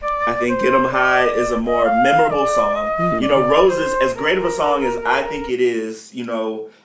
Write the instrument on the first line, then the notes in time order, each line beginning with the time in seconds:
flute
0.01 D5
0.48 C5
0.92 D5
1.65 D#5
1.84 F5
2.30 D5
2.75 D#5
3.21 D5
3.68 C5
4.15 A#4